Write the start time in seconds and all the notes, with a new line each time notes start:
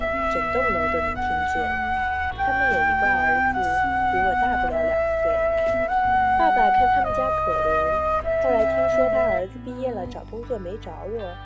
0.00 E5
1.15 F#5
2.37 G5
3.52 F#5
4.71 E5
5.88 F#5
7.03 D#5
8.23 E5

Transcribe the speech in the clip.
整栋楼都能听见。他们有一个儿子，比我大不了两岁。爸爸看他们家可怜，后来听说他儿子毕业了找工作没着落，